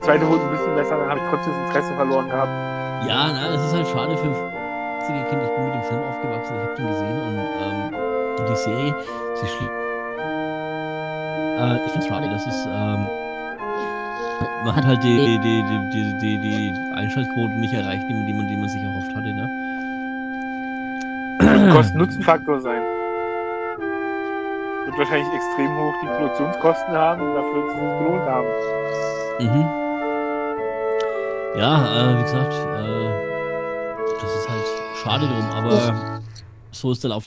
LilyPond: <<
  \new Staff \with { instrumentName = "trumpet" } { \time 4/4 \tempo 4 = 53 f''4 gis''4 g''4 f''4~ | f''2 g''4 f''4 | d''4 g''2. | gis''4 g''2.~ |
g''1 | f''4 g''4 a''4 g''4 | f''4 e''4 f''4 e''4 | d''4 e''4 cis''4 a'4 | }
  \new Staff \with { instrumentName = "horn" } { \time 4/4 a'8 ais'8 c''4.~ c''16 ais'16 a'4 | ais'2. c''4 | ais'2. c''4~ | c''1~ |
c''1~ | c''2. d''8 e''8 | a'8 b'8 cis''4 d''4 cis''4 | a'4 b'4 a'4 e'4 | }
  \new Staff \with { instrumentName = "trombone" } { \time 4/4 c'4 f'4 e'4 c'4 | d'2 dis'8 d'8 c'4 | f'4 dis'2. | f'2 e'2~ |
e'1 | a'4 g'4 f'4. e'8 | f'8 d'8 e'4 d'8 a'4 g'8 | fis'4 e'2 cis'4 | }
  \new Staff \with { instrumentName = "tuba" } { \time 4/4 f8 g8 f4 c4 f4 | ais2 dis'4 a4 | ais4 dis4 dis'8 d'8 c'8 ais8 | gis8 ais8 c'2.~ |
c'1 | f'4 e'4 f'4 b8 cis'8 | d'8 d8 a4 d'4 a4 | d4 gis4 a4 a,4 | }
>>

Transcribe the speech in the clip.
zweite wurde ein bisschen besser, dann habe ich trotzdem das Interesse verloren gehabt. Ja, na, es ist halt schade für ein 80er Kind. Ich bin mit dem Film aufgewachsen, ich habe den gesehen und ähm, die Serie, sie schließt. Äh, ich finde es schade, das ist. Ähm, man hat halt die, die, die, die, die, die Einschaltquote nicht erreicht, die man, die man, die man sich erhofft hatte, ne? Kosten-Nutzen-Faktor sein. Wird wahrscheinlich extrem hoch die Produktionskosten haben, dafür wird es sich nicht gelohnt haben. Mhm. Ja, äh, wie gesagt, äh, das ist halt schade drum, aber so ist der Lauf